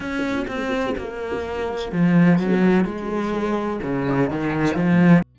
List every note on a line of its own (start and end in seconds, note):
0.00 0.45 C#4
0.47 0.95 C4
0.97 1.91 A#3
1.91 2.39 F3
2.39 2.84 F#3
2.84 3.80 G#3
3.83 4.30 C#3
4.30 4.75 D#3
4.75 5.23 F3